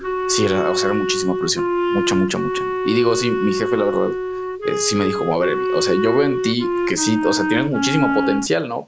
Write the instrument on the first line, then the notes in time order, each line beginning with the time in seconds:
clarinet
0.00 F#4
1.53 F4
2.31 F#4
4.59 G#4
5.39 F#4
6.57 F4
6.94 D#4
7.69 C#4